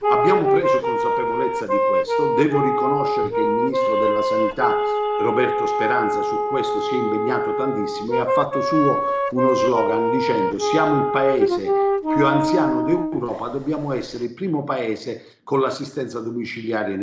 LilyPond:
\new Staff \with { instrumentName = "saxophone" } { \time 4/4 \tempo 4 = 145 gis'4 g'8 c''8 ais'2 | c''4 ais'4 gis'2 | ais'4 c''2 gis'4~ | gis'1~ |
gis'2.~ gis'8 ais'8 | c''8 cis''2 c''4 ais'8~ | ais'4. gis'2 g'16 f'16 | g'4 dis'2. | }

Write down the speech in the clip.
Abbiamo preso consapevolezza di questo. Devo riconoscere che il ministro della Sanità Roberto Speranza su questo si è impegnato tantissimo e ha fatto suo uno slogan dicendo siamo il paese più anziano d'Europa, dobbiamo essere il primo paese con l'assistenza domiciliare in